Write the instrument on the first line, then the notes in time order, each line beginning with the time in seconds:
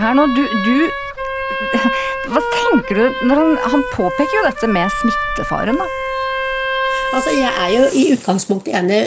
oboe
0.00 C#5
1.16 C5
2.30 A#4
2.83 C5
3.38 B4
3.98 C5
4.54 D5
5.67 C5